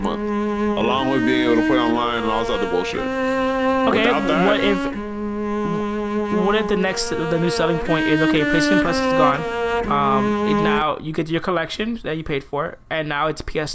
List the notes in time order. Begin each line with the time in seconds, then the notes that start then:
0.00 G#3
0.97 D#4
1.94 A#3
2.96 C4
3.93 C#4
4.93 G#3
6.87 A#3
7.86 D#4
8.37 D4
8.85 C4
9.34 A#3
9.85 G#3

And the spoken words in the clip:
month, along with being able to play online and all this other bullshit. Okay, Without that- what if what if the next the new selling point is okay, PlayStation Plus is gone. Um, it now you get your collection that you paid for, and now it's PS